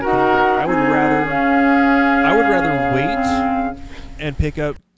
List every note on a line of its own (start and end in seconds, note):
0.00 0.66 D#4
0.00 0.62 F#4
0.00 0.62 A#4
0.00 0.64 F#5
0.62 1.24 C4
0.62 1.23 D#4
0.62 3.75 G#4
0.62 0.94 G#5
0.94 1.24 F#5
1.23 3.08 C#4
1.23 2.47 C#4
1.29 3.77 F5
2.52 3.75 C#3
3.11 3.73 C4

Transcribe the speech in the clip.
at Kenyan Drake. I would rather I would rather wait and pick up